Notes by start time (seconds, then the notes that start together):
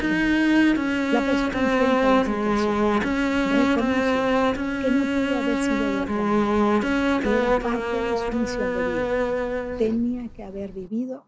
0.00 D#4
0.76 C#4
1.53 C4
2.26 G#3
3.03 C#4
3.79 C4
4.55 C#4
6.07 G#3
6.82 C#4
7.24 B3
7.61 A#3
8.32 B3